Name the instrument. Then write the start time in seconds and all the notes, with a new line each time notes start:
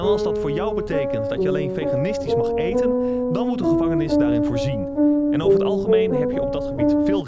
tuba
0.01 G#3
0.90 C#4
1.36 F#3
1.80 C#4
2.27 A#3
2.71 B3
3.62 E4
4.08 D4
4.51 C#4
4.95 D4
5.43 G3
5.86 A3
6.10 B3
6.32 C#4
6.77 D4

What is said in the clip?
als dat voor jou betekent dat je alleen veganistisch mag eten, dan moet de gevangenis daarin voorzien. En over het algemeen heb je op dat gebied veel